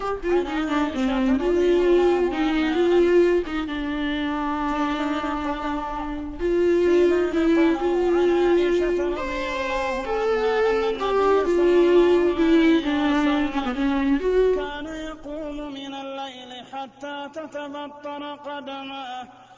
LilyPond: \new Staff \with { instrumentName = "viola" } { \time 4/4 \tempo 4 = 131 g'8 f'8 dis'8 d'8 c'4 f'4~ | f'4 dis'4 f'4. dis'8 | d'1~ | d'2 f'2 |
e'4 f'2. | c''2 a'2 | g'4 f'2 e'4 | d'4. cis'16 b16 cis'4 fis'4 | }